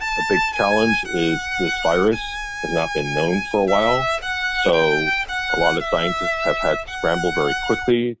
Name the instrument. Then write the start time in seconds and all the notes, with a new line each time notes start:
violin
0.00 A5
0.52 G#5
1.04 F#5
2.11 G#5
3.67 E5
4.22 F#5
4.72 G5
5.28 F#5
5.79 E5
6.87 F#5